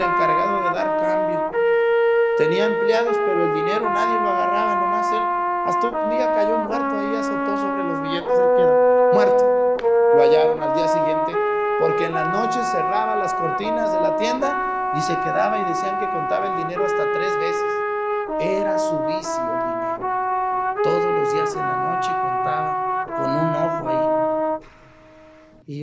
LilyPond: \new Staff \with { instrumentName = "trombone" } { \time 4/4 \tempo 4 = 78 f'4 dis'4 ais'2 | gis'4 f'2~ f'8. dis'16~ | dis'8. cis'2 b4~ b16~ | b8. ais4 dis'4 gis'4 fis'16~ |
fis'4.~ fis'16 dis'4 fis'4~ fis'16~ | fis'4.~ fis'16 gis'2 dis'16~ | dis'4 e'4 fis'4 gis'4 | fis'2 e'4 dis'4 | }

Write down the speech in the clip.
encargado de dar cambio. Tenía empleados, pero el dinero nadie lo agarraba, nomás él. Hasta un día cayó muerto ahí, azotó sobre los billetes, ahí quedó, muerto. Lo hallaron al día siguiente porque en las noches cerraba las cortinas de la tienda y se quedaba y decían que contaba el dinero hasta tres veces. Era su vicio el dinero. Todos los días en la noche contaba con un ojo ahí. Y